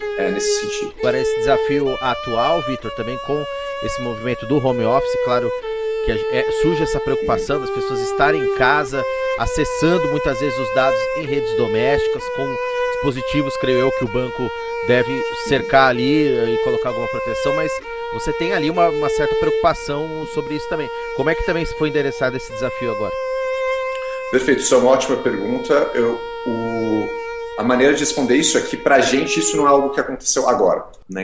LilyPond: \new Staff \with { instrumentName = "violin" } { \time 4/4 \tempo 4 = 64 gis'4 a'4 d''4 cis''4~ | cis''4 b'4 a'2 | g'4. c''8 b'4 c''4 | a'4 b'4 c''4 ais'4~ |
ais'4 a'4 c''4 ais'4 | a'4 ais'2. | c''2 ais'2~ | ais'2. gis'4 | }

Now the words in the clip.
é, nesse sentido. Agora, esse desafio atual, Vitor, também com esse movimento do home office, claro que é, surge essa preocupação uhum. das pessoas estarem em casa, acessando muitas vezes os dados em redes domésticas, com dispositivos, creio eu, que o banco deve cercar uhum. ali eh, e colocar alguma proteção, mas você tem ali uma, uma certa preocupação sobre isso também. Como é que também foi endereçado esse desafio agora? Perfeito, isso é uma ótima pergunta. Eu, o, a maneira de responder isso é que, para a gente, isso não é algo que aconteceu agora. Né?